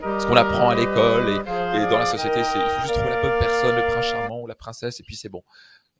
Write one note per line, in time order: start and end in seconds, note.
0.00 1.46 G3
0.00 1.45 G4
0.00 0.72 A#4
0.00 1.43 D#5
0.72 1.43 B4
1.45 2.16 F3
1.45 2.14 G#4
1.45 1.81 C5
1.45 2.16 F5
1.81 2.15 D5
2.14 2.87 D#3
2.14 4.29 A#4
2.14 2.86 D#5
2.14 2.87 G5
2.87 4.29 A#3
2.87 4.29 D5
2.87 4.29 F5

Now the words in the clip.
ce qu'on apprend à l'école et, et, dans la société, c'est il faut juste trouver la bonne personne, le prince charmant ou la princesse, et puis c'est bon.